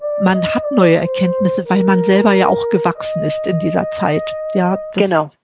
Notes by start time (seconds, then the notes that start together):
0.00 D5
0.32 D#5
0.63 D5
0.98 C5
1.65 A#4
2.95 D#5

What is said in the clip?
man hat neue Erkenntnisse, weil man selber ja auch gewachsen ist in dieser Zeit. Ja, das, genau.